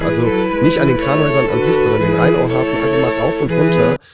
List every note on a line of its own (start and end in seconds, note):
0.00 0.24 E3
0.00 1.47 E4
0.00 0.24 G#4
0.00 0.96 B4
0.25 0.50 F#3
0.25 0.48 A4
0.48 0.75 G#3
0.48 1.22 B4
0.75 0.95 E3
0.95 1.45 A3
0.95 1.48 C#5
1.27 2.00 A4
1.47 1.96 D3
1.47 1.98 F#4
1.47 2.47 B4
1.98 2.47 E3
1.98 3.71 E4
1.98 2.48 G#4
2.47 3.46 A3
2.47 3.47 A4
2.47 3.47 C#5
3.46 3.95 E3
3.46 3.96 G#4
3.46 3.96 B4
3.73 3.96 B3